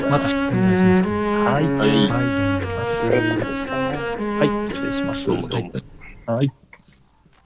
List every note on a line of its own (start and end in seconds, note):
0.00 0.52 C#4
0.52 1.04 F#3
1.04 1.56 G#3
1.58 2.09 C#3
2.09 2.61 C#4
2.63 3.12 A#3
3.12 3.38 D#4
3.42 3.68 C#4
3.68 3.94 C4
3.94 4.17 A#3
4.17 4.69 G#3
4.72 5.24 C#4